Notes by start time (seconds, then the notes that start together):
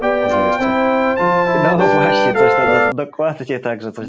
0.00 B3 G4 D5 G5
0.30 F4
0.58 C4 E4 C5
1.16 F3 F4 A5
1.46 E4
1.75 G3 D4 B4 G5
2.33 A3 A4 C5 F5
2.65 B3 D5